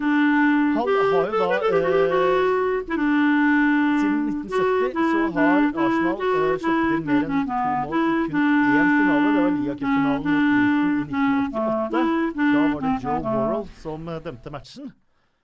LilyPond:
\new Staff \with { instrumentName = "clarinet" } { \time 4/4 \tempo 4 = 141 d'2 g'4 a'8 b'16 a'16 | g'16 fis'16 g'8 fis'4.~ fis'16 e'16 d'4~ | d'2~ d'8 fis'4 e'8~ | e'8 d'4 e'4 fis'4 e'8~ |
e'8 d'8 cis'8 b4 e'4 d'8~ | d'2. cis'4 | d'2 cis'4 a4 | e'4 d'4 c'8 b8 a4 | }